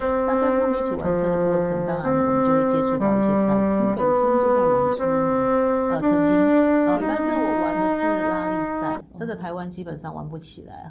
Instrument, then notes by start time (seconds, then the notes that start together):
bassoon
0.00 C4
1.02 F3
2.02 C4
2.99 G3
3.96 B3
4.98 C4
6.00 D4
7.00 D#4